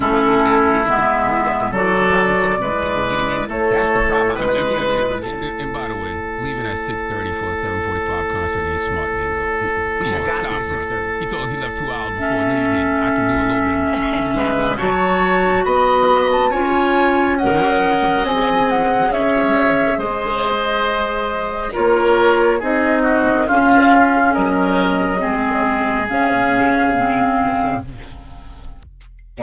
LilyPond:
<<
  \new Staff \with { instrumentName = "flute" } { \time 4/4 \tempo 4 = 69 a'4 e''4 d''2 | cis''4 b'4 cis''2~ | cis''1~ | cis''2 e''2~ |
e''4 a''4 b''8. a''16 gis''4 | fis''4 gis''8 fis''8 e''4 dis''4~ | dis''4 cis''4 dis''4 f''4 | dis''2 f''2 | }
  \new Staff \with { instrumentName = "oboe" } { \time 4/4 e'2 a'4 b'4 | a'4 b'4 a'2~ | a'1~ | a'1~ |
a'8 b'8 cis''4 dis''4 cis''4 | dis''2 cis''4 c''4~ | c''4 ais'4 gis'8 fis'8 f'4 | ais'4 gis'2. | }
  \new Staff \with { instrumentName = "clarinet" } { \time 4/4 cis'4 b4 fis'4 e'4~ | e'1~ | e'1~ | e'2 cis'2~ |
cis'4 fis'2 f'4 | ais'4 gis'2.~ | gis'4 f'4 dis'4 cis'4~ | cis'4 c'4 cis'4 c'4 | }
  \new Staff \with { instrumentName = "bassoon" } { \time 4/4 a4 gis4 fis4 gis4 | a4 gis4 a2~ | a1~ | a1~ |
a8 gis8 fis4 b4 cis'4~ | cis'4 c'4 cis'4 gis4~ | gis4 ais4 c'4 cis'4 | fis4 gis4 cis2 | }
>>